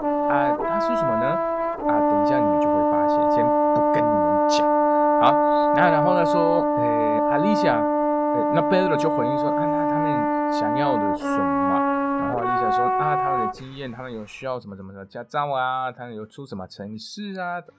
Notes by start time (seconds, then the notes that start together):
0.00 D4
0.60 E4
1.80 D4
11.20 C#4
12.37 F#4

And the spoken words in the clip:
啊，它是什么呢？啊，等一下你们就会发现，先不跟你们讲。好，那然后他说，诶，Alicia，诶，那 Pedro 就回应说：啊，那他们想要的什么？然后 Lisa 说：啊，他们的经验，他们有需要什么什么的驾照啊，他们有出什么城市啊